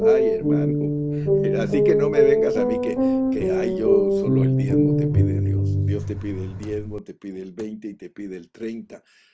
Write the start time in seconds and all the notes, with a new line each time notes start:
0.00 A3
0.41 D3
1.26 G3
1.70 G#3
2.12 A3
2.55 B3
2.96 C4
3.40 F#3
3.84 G3
4.25 C3
4.69 D3
5.13 G2